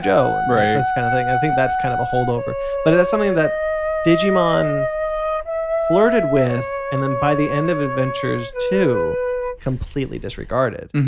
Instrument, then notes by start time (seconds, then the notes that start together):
flute
0.00 F#5
2.33 C#5
3.36 D#5
5.44 E5
6.47 C#5
8.53 B4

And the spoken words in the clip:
Joe. And like, Right. That's kind of thing. I think that's kind of a holdover. But that's something that Digimon flirted with, and then by the end of Adventures 2, completely disregarded.